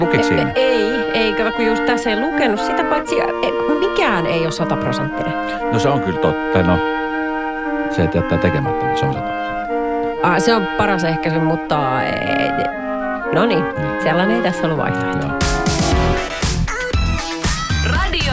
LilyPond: <<
  \new Staff \with { instrumentName = "flute" } { \time 4/4 \tempo 4 = 118 f''4 g''2 f''4 | g''4 f''8 dis''8 d''2~ | d''4 dis''4 f''2 | g''1 |
gis''4 g''4 f''2 | g''2. dis''4 | f''4 dis''4 cis''4 c''4 | cis''8 c''8 ais'4 gis'4 fis'4 | }
  \new Staff \with { instrumentName = "oboe" } { \time 4/4 ais'1~ | ais'4 a'4 ais'2~ | ais'2 c''4 ais'4~ | ais'1 |
c''4 g'4 c''4 ais'4~ | ais'2. gis'4~ | gis'4. fis'8 f'8 g'8 gis'4~ | gis'4 fis'4 f'4 cis'4 | }
  \new Staff \with { instrumentName = "clarinet" } { \time 4/4 d'4 dis'2 d'4 | dis'8 d'8 dis'4 f'2~ | f'4 dis'2 d'4 | dis'1~ |
dis'2. d'4 | dis'1 | cis'4 c'4 cis'4 dis'4 | f'8 dis'8 cis'4. b8 ais4 | }
  \new Staff \with { instrumentName = "bassoon" } { \time 4/4 ais4 dis2 ais4 | dis'8 d'8 c'4 ais2 | gis4 g4 gis4 ais4 | dis2 dis'4 d'4 |
c'4 ais4 gis4 ais4 | dis2 dis'4 c'4 | cis'4 gis4 ais4 gis8 fis8 | f4 fis4 cis4 fis,4 | }
>>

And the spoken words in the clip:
lukiko siinä? Ei, ei, kato kun just tässä ei lukenut sitä, paitsi e, mikään ei ole sataprosenttinen. No se on kyllä totta. No, se, että jättää tekemättä, niin se on sataprosenttinen. Mutta Ah, se on paras ehkäisy, mutta ei, no niin, Niin. sellainen ei tässä ollut vaihtoehto. joo. Radio